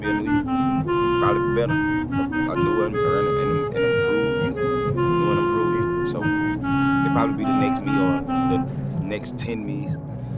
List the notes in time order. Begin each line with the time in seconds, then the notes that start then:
0.00 D#4
0.23 D4
0.43 C4
0.84 F4
1.64 D#4
2.08 C#4
2.28 D#4
2.52 F4
2.90 G#4
3.72 A#4
4.53 G#4
4.94 F4
6.17 D#4
6.59 C#4
7.39 C4
7.82 C#4
8.24 C4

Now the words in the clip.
be a new you, probably better, a, a new and, or an, and improved you, new and improved you. So it probably be the next me or the next ten me's